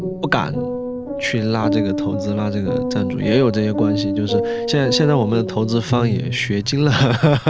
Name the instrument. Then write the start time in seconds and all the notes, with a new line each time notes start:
tuba
0.00 F#3
0.53 B3
1.06 C#4
1.61 D4
2.10 C#4
2.65 B3
3.21 C#4
3.73 D4
4.28 A#3
4.82 B3
5.31 F#3
5.89 B2